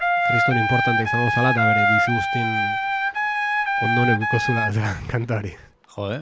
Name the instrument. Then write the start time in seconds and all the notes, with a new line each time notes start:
trumpet
0.00 F5
0.50 G5
1.05 G#5
1.57 F5
2.07 G5
3.14 G#5
3.65 G5
4.20 G#5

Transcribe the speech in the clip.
kriston importante izango zala, eta bere bizi guztin ondo neguiko zula zera, kanta hori. Jo, eh?